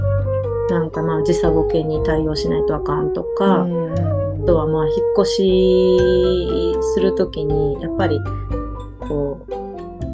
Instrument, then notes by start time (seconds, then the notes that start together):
horn
0.00 C#5
0.24 C5
0.44 A#4
0.92 G#4
1.84 A#4
2.31 G#4
2.76 F#4
3.21 A#4
3.69 B4
3.88 C#5
4.03 D#5
4.11 C#5
4.38 G#4
4.57 A#4
5.49 B4
6.39 A4
7.33 G#4
7.78 E4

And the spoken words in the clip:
なんかまあ時差ボケに対応しないとあかんとか、うんうんあとはまあ引っ越しするときにやっぱりこう、